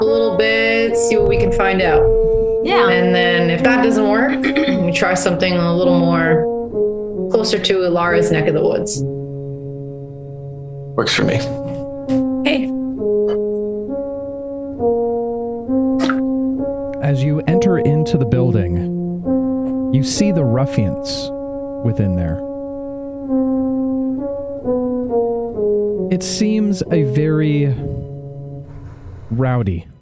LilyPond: \new Staff \with { instrumentName = "tuba" } { \time 4/4 \tempo 4 = 67 cis'4 ais4 a4 ais4 | c'4 cis'4. c'8 ais8 gis8 | fis4 gis4 cis2~ | cis8 cis'4 c'4 gis4 cis'8~ |
cis'8 ais4 c'4 cis'4 ais8~ | ais8 f4 c'4 cis'4.~ | cis'2 c'4 cis'8 b8 | ais8 gis8 fis4 gis4 cis4 | }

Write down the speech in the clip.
a little bit, see what we can find out. Yeah. And then if that doesn't work, we try something a little more closer to Lara's neck of the woods. Works for me. Hey, As you enter into the building, you see the ruffians within there. It seems a very rowdy